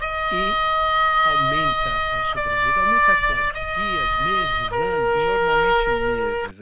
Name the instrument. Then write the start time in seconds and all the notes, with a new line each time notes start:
oboe
0.00 D#5
2.35 D5
3.53 D#5
4.71 A#4